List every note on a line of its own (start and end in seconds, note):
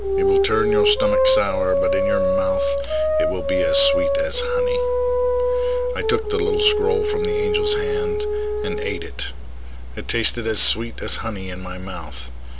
0.00 0.48 G4
0.49 0.96 G#4
0.96 1.44 C5
1.45 2.87 C#5
2.87 3.35 D#5
3.36 4.32 C#5
4.33 5.99 B4
5.99 6.23 A4
6.23 9.11 G#4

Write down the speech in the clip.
It will turn your stomach sour, but in your mouth it will be as sweet as honey. I took the little scroll from the angel's hand and ate it. It tasted as sweet as honey in my mouth,